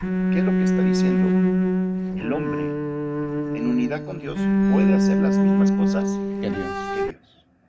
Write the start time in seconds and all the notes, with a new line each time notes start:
0.01 F#3
2.21 D3
4.35 G3
6.53 G4